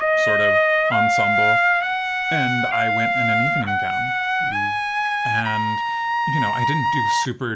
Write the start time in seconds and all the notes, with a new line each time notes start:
0.00 D#5
0.91 F5
1.81 F#5
2.71 F5
3.66 F#5
4.52 G#5
5.44 A#5